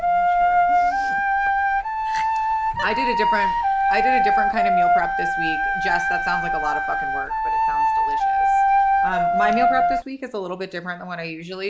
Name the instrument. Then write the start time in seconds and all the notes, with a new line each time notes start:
flute
0.00 F5
0.90 G5
1.82 A5
2.74 A#5
3.62 G5
4.55 F5
4.99 G5
7.28 A5
8.19 G5
9.10 F5